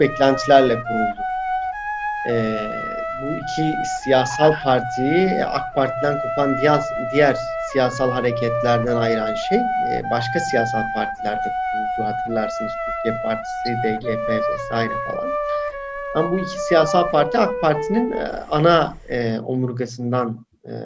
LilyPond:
\new Staff \with { instrumentName = "flute" } { \time 4/4 \tempo 4 = 105 dis''4. f''8 fis''4 gis''4 | e''2 fis''4 gis''4 | fis''2 e''2~ | e''4. cis''4 d''4 e''8~ |
e''8 fis''4 g''2 fis''8~ | fis''4. e''2 fis''8~ | fis''8 d''4 cis''4 d''4 cis''8~ | cis''4 d''4 b'4 a'4 | }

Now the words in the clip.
beklentilerle kuruldu. bu iki siyasal partiyi AK Parti'den kopan diğer, diğer siyasal hareketlerden ayıran şey başka siyasal partilerde kuruldu. Hatırlarsınız Türkiye Partisi, DGP vesaire falan. Ama bu iki siyasal parti AK Parti'nin ana omurgasından